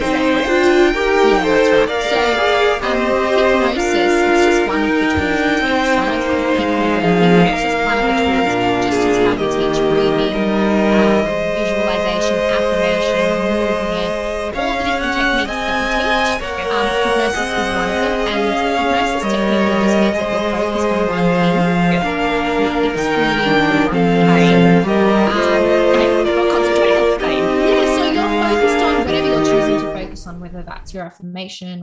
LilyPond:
<<
  \new Staff \with { instrumentName = "violin" } { \time 4/4 \tempo 4 = 64 g''2 f''4 dis''4 | f''4 g''2 f''4~ | f''2 dis''2~ | dis''2.~ dis''8 f''8 |
fis''8 gis''4 fis''2 f''8~ | f''8 dis''2 f''4.~ | f''8 g''4 f''4 dis''4. | d''4 dis''4 f''4 dis''4 | }
  \new Staff \with { instrumentName = "violin" } { \time 4/4 c''4 ais'8 c''8 d''4 c''4 | ais'2 c''4. gis'8 | ais'4. gis'8 g'4 ais'4 | c''2.~ c''8 cis''8~ |
cis''8 dis''4 cis''4 dis''4. | cis''4. c''2 ais'8~ | ais'4. a'4 ais'8 c''4 | ais'4 g'4 gis'4 g'4 | }
  \new Staff \with { instrumentName = "viola" } { \time 4/4 dis'8 f'8 g'8 a'8 ais'8 gis'8 g'4 | f'4 dis'2.~ | dis'8 c'8 d'4 ais4 dis'4 | gis'1~ |
gis'4. ais'4 gis'4.~ | gis'8 ais'4 gis'2 d'8~ | d'8 dis'8 d'8 c'4 g'8 f'4~ | f'4 dis'4. d'8 dis'4 | }
  \new Staff \with { instrumentName = "cello" } { \time 4/4 c'8 d'8 dis'4 ais4 c'4 | d'4 dis'8 d'8 c'8 ais8 gis8 f8 | ais4 ais,4 dis4 g4 | gis2.~ gis8 cis'8~ |
cis'8 c'4 ais4 c'4 cis'8~ | cis'8 g4 gis4 f4 ais8~ | ais8 dis4 f4 g8 a4 | ais4 c'4 gis8 ais8 dis4 | }
>>